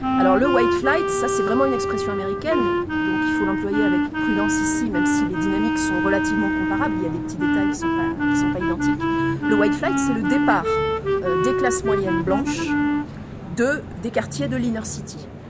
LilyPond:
\new Staff \with { instrumentName = "clarinet" } { \time 4/4 \tempo 4 = 147 c'4 f'4 g'2~ | g'2 f'4 dis'4~ | dis'4 d'4 dis'2 | d'4 dis'2.~ |
dis'2 d'4 e'4 | d'4 e'8 d'8 e'4 d'4 | cis'4 d'4 a'4 g'8 fis'8~ | fis'4 g'8 e'8 cis'8 d'16 e'16 d'4 | }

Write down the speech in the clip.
Alors, le white flight, ça c'est vraiment une expression américaine, donc il faut l'employer avec prudence ici, même si les dynamiques sont relativement comparables, il y a des petits détails qui ne sont, pas, qui sont pas identiques. Le white flight, c'est le départ euh, des classes moyennes blanches de, des quartiers de l'inner city